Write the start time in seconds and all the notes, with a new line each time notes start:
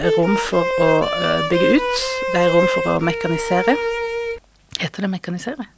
0.02 A4
0.22 A#4
0.53 C5
1.01 D5
1.51 C5
1.75 B4
1.98 C5
2.99 A#4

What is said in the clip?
rom for å eh, bygge ut, det er rom for å mekanisere. Heter det mekanisere?